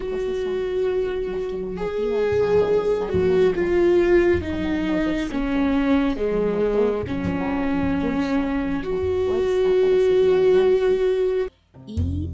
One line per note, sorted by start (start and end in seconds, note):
0.00 1.76 F#4
1.76 3.09 G#4
3.09 3.53 F#4
3.55 4.41 F4
4.41 5.29 D#4
5.31 6.16 C#4
6.16 7.04 G#3
7.07 8.83 C#4
8.83 11.47 F#4